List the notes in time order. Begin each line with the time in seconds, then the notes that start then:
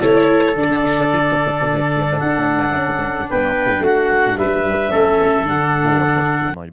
0.00 A3 E4 A4 C#5
0.55 D3 D4 D5
2.19 D4 F#5
2.74 C#4
3.29 B3 B4 G5
3.79 A3 F#4 F#5
4.37 G3 B4 E5
4.91 A3 C#4 A4
5.42 D3 D4 F#5